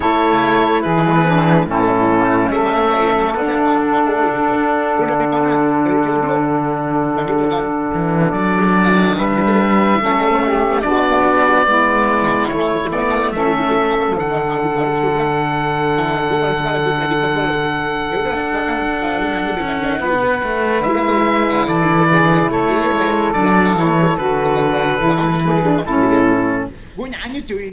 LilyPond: <<
  \new Staff \with { instrumentName = "oboe" } { \time 4/4 \tempo 4 = 72 cis''4 b'4 a'4 e''4 | fis''1~ | fis''2 d''4 e''4~ | e''4 d''2 cis''8 d''8 |
e''4 fis''2.~ | fis''1~ | fis''4 e''4 d''4 cis''4 | d''8 cis''8 b'2 a'4 | }
  \new Staff \with { instrumentName = "saxophone" } { \time 4/4 a'4 gis'4 e'4 a'4~ | a'1~ | a'2. b'4 | a'8 g'8 fis'4 e'2 |
a'1~ | a'1 | b'2 a'8 gis'8 a'4~ | a'2~ a'8 gis'8 e'4 | }
  \new Staff \with { instrumentName = "saxophone" } { \time 4/4 e'4. d'8 cis'2 | d'1~ | d'1 | cis'4 d'4 b4 a8 b8 |
cis'4 d'2.~ | d'1~ | d'4 e'2. | d'8 e'8 fis'4 e'8. d'16 cis'4 | }
  \new Staff \with { instrumentName = "cello" } { \time 4/4 a4 e4 a,4 a4 | d'2 d2~ | d4. e8 fis4 g4 | a4 b4 gis4 a4~ |
a4 d2.~ | d2 d'4. cis'8 | b8 a8 gis4 e4 a8 gis8 | fis8 e8 d4 e4 a,4 | }
>>